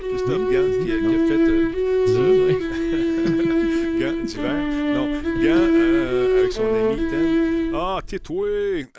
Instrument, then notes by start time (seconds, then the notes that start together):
viola
0.00 F#4
0.87 E4
1.73 F#4
2.60 E4
4.36 D4
5.23 E4
6.07 F#4
6.55 A3
6.97 E4